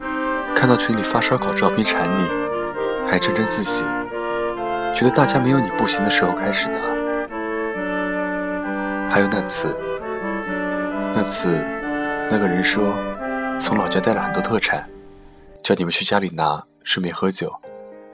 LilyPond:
<<
  \new Staff \with { instrumentName = "flute" } { \time 4/4 \tempo 4 = 132 c''4 d''4 dis''4 d''4 | dis''4 d''4 c''2 | ais'4 d''4 f''4 g''4 | a''4 f''4 e''4 d''4 |
cis''4 d''2 b'4~ | b'2 cis''4 d''4 | e''2 fis''2 | d''4 e''4 d''2 | }
  \new Staff \with { instrumentName = "oboe" } { \time 4/4 g'2~ g'8 a'8 b'4 | c''4. ais'4. a'4 | f'4 ais'4 c''4 ais'4 | a'2 ais'8 a'4 g'8 |
a'2. g'4~ | g'4. b'8 a'2 | b'4 a'2. | b'4 g'4 a'4 g'4 | }
  \new Staff \with { instrumentName = "clarinet" } { \time 4/4 dis'4 d'4 dis'4 g'4 | c'4 d'8 f'8 g'8 c'8 f'8 dis'8 | d'4 f'2 e'4~ | e'8 d'2 cis'8 d'4 |
e'4 d'2.~ | d'4 e'8 g'8 fis'8 e'8 d'4~ | d'4 cis'4 d'2~ | d'4 c'2 b4 | }
  \new Staff \with { instrumentName = "bassoon" } { \time 4/4 c'4 b4 c'4 g4 | a4 ais4 dis4 f4 | ais,4 ais4 a4. g8 | f8 e8 d4 g8 a8 ais4 |
a4 fis2 g4~ | g8 fis8 e4 a8 g8 fis4 | g4 a4 d2 | g4 c'4 fis4 g4 | }
>>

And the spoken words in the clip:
看到群里发烧烤照片馋你，还沾沾自喜，觉得大家没有你不行的时候开始的。还有那次，那次，那个人说从老家带了很多特产，叫你们去家里拿，顺便喝酒。